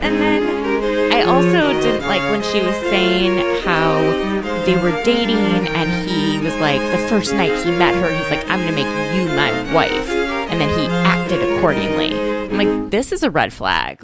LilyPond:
<<
  \new Staff \with { instrumentName = "violin" } { \time 4/4 \tempo 4 = 149 gis'4. ais'8 c''4 cis''4 | dis''4 f''4 dis''4 f''4 | cis''4 dis''2 f''4~ | f''2 g''4 ais''4 |
gis''2 f''2 | g''4 gis''2 f''4 | fis''4 f''4 dis''4 f''4 | cis''4 dis''4 c''4 gis'4 | }
  \new Staff \with { instrumentName = "violin" } { \time 4/4 dis'4 f'8 g'8 gis'2 | ais'8 c''8 cis''4 c''2 | ais'4 g'2 c''4 | ais'1 |
c''2 gis'4 cis''4~ | cis''4 c''2. | ais'4 gis'8 ais'8 c''2~ | c''8 ais'16 gis'16 ais'4 gis'4 dis'4 | }
  \new Staff \with { instrumentName = "viola" } { \time 4/4 c'4 cis'4 dis'4 f'4 | fis'4 gis'2 f'4~ | f'4 dis'2. | d'8 c'8 d'4 dis'2~ |
dis'2 cis'8 dis'8 f'4 | dis'2. f'8 dis'8 | cis'8 dis'8 f'8 g'8 gis'2 | f'4 dis'2 c'4 | }
  \new Staff \with { instrumentName = "cello" } { \time 4/4 gis,4 gis2 f4 | dis4 cis4 gis4 a4 | ais4 c'4. g8 gis8 f8 | ais8 gis8 g8 f8 dis8 f8 g4 |
gis2 cis'8 c'8 ais4 | dis4 gis2 a4 | ais8 c'8 cis'4 gis4 f4 | ais8 gis8 g8 dis8 gis4 gis,4 | }
>>